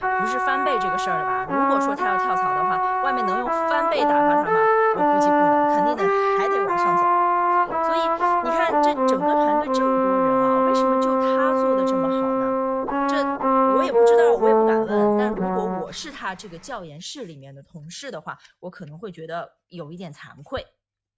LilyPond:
\new Staff \with { instrumentName = "trombone" } { \time 4/4 \tempo 4 = 121 fis'2. cis'4 | fis'2. e'4 | d'4 a'4 d'2 | g'4. f'2 e'8~ |
e'8 f'8 e'8 d'8 c'8 d'4 c'8~ | c'1~ | c'2 cis'4 c'4 | ais4 a4 gis4 fis4 | }